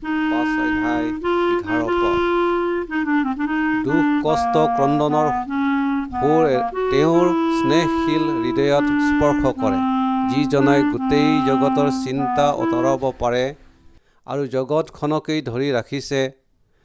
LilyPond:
\new Staff \with { instrumentName = "clarinet" } { \time 4/4 \tempo 4 = 148 dis'2. f'4 | dis'8 f'2~ f'8 dis'8 d'8 | c'16 d'16 dis'4 d'4 ais4.~ | ais8 b4 cis'4. b4 |
ais8 fis'4 e'2~ e'8~ | e'4. d'2 c'8~ | c'2 d'4 c'4~ | c'2 b4 e'4 | }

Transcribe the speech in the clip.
পাঁচ অধ্যায় এঘাৰ পদ। দুখ কষ্ট ক্ৰদনৰ সুৰ তেওঁৰ স্নেহশীল হৃদয়ত স্পৰ্শ কৰে। যিজনাই গোটেই জগতৰ চিন্তা আঁতৰাব পাৰে আৰু জগতখনকেই ধৰি ৰাখিছে